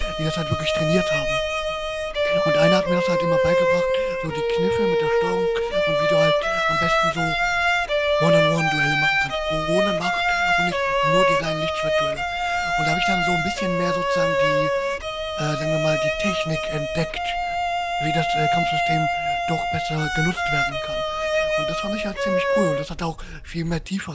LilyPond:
\new Staff \with { instrumentName = "violin" } { \time 4/4 \tempo 4 = 84 dis''2. d''4 | c''2 ais'2 | d''4 e''4 f''4 d''4 | g''4 dis''4 f''4 cis''4 |
dis''4 f''2 cis''4~ | cis''4 dis''2. | f''1 | fis''8 f''8 dis''2 cis''4 | }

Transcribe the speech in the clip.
die das halt wirklich trainiert haben. Und einer hat mir das halt immer beigebracht, so die Kniffe mit der Steuerung und wie du halt am besten so One-on-One-Duelle machen kannst, ohne Macht und nicht nur die reinen Lichtschwertduelle. Und da habe ich dann so ein bisschen mehr sozusagen die, äh, sagen wir mal, die Technik entdeckt wie das äh, Kampfsystem doch besser genutzt werden kann. Und das fand ich halt ziemlich cool und das hat auch viel mehr Tiefe